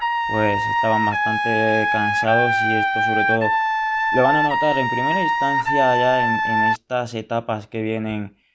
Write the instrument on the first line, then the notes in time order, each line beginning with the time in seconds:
trumpet
0.00 A#5
1.12 G#5
2.26 G5
3.40 A5
4.50 A#5
5.65 A5